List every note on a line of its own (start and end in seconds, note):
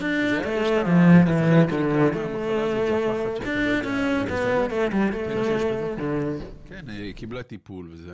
0.00 0.43 D4
0.44 0.85 A3
0.85 1.26 F3
1.26 1.69 E3
1.70 2.12 D3
2.12 3.40 A3
3.44 3.83 D4
3.83 4.26 C#4
4.29 4.70 B3
4.70 4.91 A3
4.92 5.12 G3
5.12 5.97 A3
5.97 6.39 D3